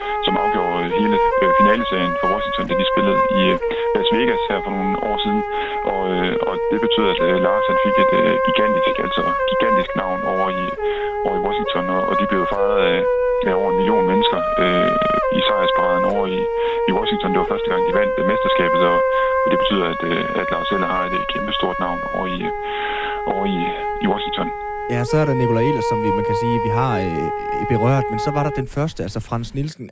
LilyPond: \new Staff \with { instrumentName = "flute" } { \time 4/4 \tempo 4 = 67 gis'4 ais'8 c''8 cis''4 c''4 | ais'4 gis'2 ais'4 | c''2 cis''8 c''8 cis''4 | gis'4 cis''4 b'4 ais'4 |
dis''4 c''4 ais'4 gis'8 ais'8 | c''2 cis''2~ | cis''4 gis'2. | ais'2 gis'2 | }